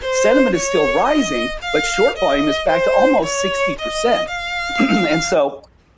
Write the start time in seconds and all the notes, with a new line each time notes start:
0.02 C5
0.53 C#5
1.04 D#5
1.61 F5
2.15 D#5
2.66 C5
3.22 C#5
3.78 D#5
4.27 F5